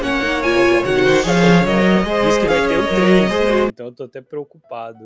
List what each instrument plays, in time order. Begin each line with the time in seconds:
0.00 cello A#3, viola C#4, violin C#5 F#5
0.22 viola D#4
0.42 viola F4, violin G#5
0.83 cello D#3, viola F#4, violin F#5
1.03 violin C5
1.23 cello F3, viola G#4, violin C#5 F5
1.65 cello F#3, viola A#4, violin D#5
2.04 cello G#3, viola G#4, violin C5
2.47 cello C#4, violin C#5 F5
2.67 violin D#5
2.86 cello F#3, viola A#4
3.29 cello G#3, viola G#4, violin C5
3.48 viola F#4